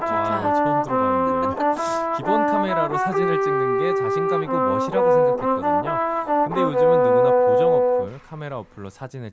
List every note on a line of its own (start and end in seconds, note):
0.00 0.41 E4
0.41 0.86 D4
0.88 1.56 C4
1.57 1.76 D4
1.76 2.21 E4
2.25 2.67 D4
2.67 2.90 E4
2.91 3.12 F#4
3.12 4.46 G4
4.46 4.91 C4
4.93 5.38 B3
5.40 5.61 C4
5.61 5.84 D4
5.85 6.26 E4
6.26 6.49 D4
6.54 6.72 C4
6.72 8.07 B3